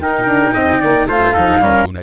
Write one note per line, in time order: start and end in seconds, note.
0.00 0.26 D#4
0.00 1.08 D#4
0.00 0.53 A#4
0.00 1.07 G5
0.26 0.53 D4
0.53 0.81 C4
0.53 0.80 D#5
0.80 1.06 A#3
0.80 1.07 D5
1.06 1.32 A3
1.06 1.34 F4
1.06 1.32 C5
1.06 1.86 F5
1.32 1.59 F3
1.32 1.61 D#4
1.32 1.59 A4
1.59 1.86 G3
1.59 1.86 C#4
1.59 1.86 A#4